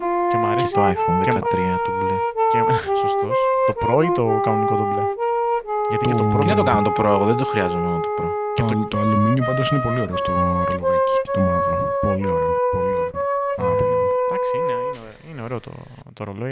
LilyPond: \new Staff \with { instrumentName = "saxophone" } { \time 4/4 \tempo 4 = 128 f'4. g'8 a'4 ais'4~ | ais'4 a'4 g'4 c''4 | ais'8 f'8 g'2 ais'4 | gis'1~ |
gis'2. cis''4 | dis''4. cis''4. c''4 | cis''2 b'2 | cis''4 b'2. | }